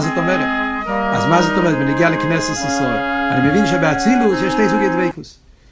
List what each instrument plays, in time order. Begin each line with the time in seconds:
0.00 bassoon G#3, clarinet C4, oboe G#4, flute D#5
0.85 bassoon G3, clarinet A#3, oboe A#4
1.30 clarinet D#4
1.69 bassoon G#3, oboe G#4, flute C5
2.54 bassoon C#3, clarinet C#4, flute F5
3.43 bassoon C#4
3.85 flute F#5
4.28 bassoon C4, clarinet D#4, flute G#5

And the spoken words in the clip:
זאת אומרת? אז מה זאת אומרת בנגיע לכנסת ישראל? אני מבין שבאצילוס יש שתי סוגי דבקוס.